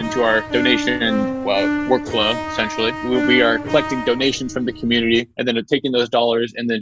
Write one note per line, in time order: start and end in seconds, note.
0.00 0.50 D#4
0.50 1.02 D4
1.03 1.54 C4
1.54 2.06 D4
2.10 3.12 D#4
3.12 3.64 D4
3.67 4.20 D#4